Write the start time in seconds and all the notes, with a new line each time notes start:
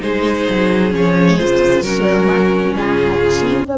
0.00 G#3 D#4 G#4 C5
0.48 F#3
0.89 F3 C#4 C#5
1.37 C#3 F4 C5
1.81 F#3 C#4 F#4 A#4
2.76 C#3 F4 G#4